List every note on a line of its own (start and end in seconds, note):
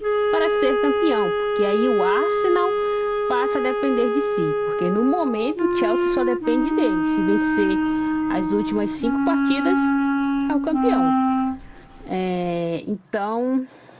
0.00 5.55 G#4
5.55 6.40 F4
6.40 8.97 D#4
8.98 10.70 C#4
10.70 11.56 C4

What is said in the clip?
para ser campeão, porque aí o Arsenal passa a depender de si, porque no momento o Chelsea só depende dele. Se vencer as últimas cinco partidas, é o campeão. É, então,